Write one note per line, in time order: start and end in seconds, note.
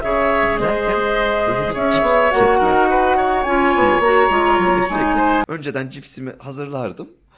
0.00 0.58 C#3
0.00 2.30 G#4
0.00 0.60 C#5
0.00 0.57 E5
0.58 1.72 G#3
0.58 1.74 C5
0.58 1.73 D#5
1.74 2.02 C#4
1.74 2.59 C#5
1.74 2.30 E5
2.02 2.30 B3
2.30 2.59 A#3
2.30 3.45 F#4
2.30 3.43 F#5
2.59 3.45 D#4
2.59 2.87 A#4
2.89 3.17 B4
3.17 5.17 C#5
3.43 3.74 C#4
3.43 4.03 F4
3.43 4.00 G#5
3.74 3.99 B3
3.99 4.27 A#3
3.99 4.30 F#4
3.99 4.88 A#5
4.30 4.58 G#3
4.30 4.87 F4
4.58 4.87 F#3
4.89 5.44 G#3
4.89 5.44 D#4
4.89 5.44 G#5
5.17 5.44 C5